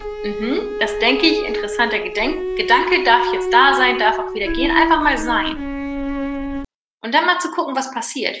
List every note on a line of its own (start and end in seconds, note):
0.00 2.19 G#4
2.21 4.43 F#4
4.44 4.99 E4
5.00 5.56 D#4
5.56 6.65 C#4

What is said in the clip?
mh, das denke ich, interessanter Gedenk Gedanke darf jetzt da sein, darf auch wieder gehen, einfach mal sein. Und dann mal zu gucken, was passiert.